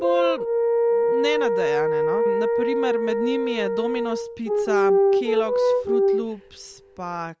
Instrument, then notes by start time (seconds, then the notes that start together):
horn
0.00 C5
0.37 A#4
4.46 G#4
4.64 G4
5.24 A4
5.45 B4
5.85 G4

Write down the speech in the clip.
bolj nenadejane. No? Naprimer, med njimi je Domino's Pizza, Kellogg's Fruit Loops, pa